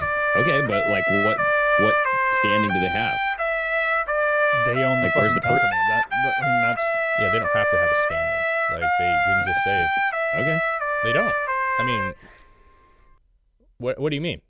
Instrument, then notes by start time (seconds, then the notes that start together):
trumpet
0.00 D5
0.70 E5
1.37 D5
2.04 C5
2.69 G5
3.38 E5
4.06 D5
4.74 E5
5.42 F5
5.71 A5
6.10 G5
6.41 F5
6.76 E5
7.43 D5
8.10 E5
8.81 F5
9.45 G5
10.12 E5
10.80 D5
11.47 C5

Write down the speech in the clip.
okay, but like what what standing do they have? They own the Like, fucking the proof? company. That, that I mean, that's Yeah, they don't have to have a standing. Like they can just say Okay, they don't. I mean, what what do you mean?